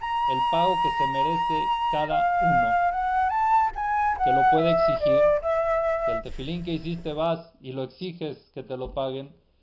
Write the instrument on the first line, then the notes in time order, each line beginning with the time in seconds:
flute
0.00 A#5
2.09 F5
2.91 F#5
3.29 A5
3.75 G#5
4.17 F#5
4.57 E5
4.99 D5
5.41 E5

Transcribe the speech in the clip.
el pago que se merece cada uno, que lo puede exigir, que el tefilín que hiciste vas y lo exiges que te lo paguen,